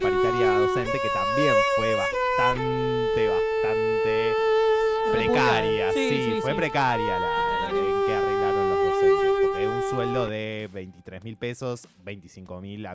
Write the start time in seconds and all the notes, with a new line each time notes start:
0.00 F#4
0.85 C#5
2.12 B4
2.57 A4
6.85 A#4
7.69 G4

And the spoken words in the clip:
paritaria docente, que también fue bastante, bastante. Precaria, sí, Sí, sí, fue precaria la Fue precaria. en que arreglaron los docentes, porque un sueldo de 23 mil pesos, 25 mil a